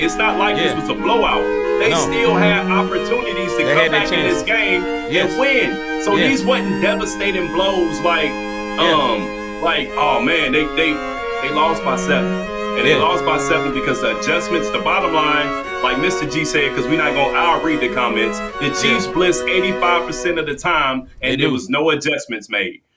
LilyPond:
<<
  \new Staff \with { instrumentName = "violin" } { \time 4/4 \tempo 4 = 94 gis'4. ais'8 b'4 ais'4 | dis''4 d''4 dis''4 f''4 | g''2 ais''4 gis''4~ | gis''2.~ gis''8 dis''8~ |
dis''8 f''2 dis''4.~ | dis''8 f''4 dis''2 e''8~ | e''8 fis''4 dis''2~ dis''8~ | dis''8 e''8 fis''4 dis''2 | }
  \new Staff \with { instrumentName = "viola" } { \time 4/4 dis'2 gis'4 cis'4 | ais'2~ ais'8 a'8 ais'4~ | ais'2. c''4~ | c''1~ |
c''8 cis''2. c''8~ | c''8 cis''4 c''2 cis''8~ | cis''4. b'2~ b'8~ | b'4 cis''4 b'2 | }
  \new Staff \with { instrumentName = "clarinet" } { \time 4/4 b4. cis'8 dis'8 f'8 fis'4~ | fis'4 f'4 dis'4 d'4 | dis'1~ | dis'2.~ dis'8 gis'8~ |
gis'4. ais'2 gis'8~ | gis'1~ | gis'8 fis'2.~ fis'8 | gis'4 fis'2. | }
  \new Staff \with { instrumentName = "cello" } { \time 4/4 gis2. dis8 f8 | fis8 gis8 ais4 c'4 ais4 | dis'2 g4 gis4~ | gis1~ |
gis8 cis'8 c'8 ais8 gis8 fis4 gis8~ | gis8 cis4 gis2 cis'8~ | cis'8 ais4 b2 ais8 | gis4 ais4 b2 | }
>>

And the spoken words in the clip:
It's not like Yeah. this was a blowout. They No. still had opportunities to They come back in this game Yes. and win. So Yeah. these wasn't devastating blows like Yeah. um like oh man they they they lost by seven and they lost by seven because the adjustments. The bottom line, like Mr. G said, because we're not going. to I'll read the comments. The Chiefs blitz eighty five percent of the time, and there was no adjustments made.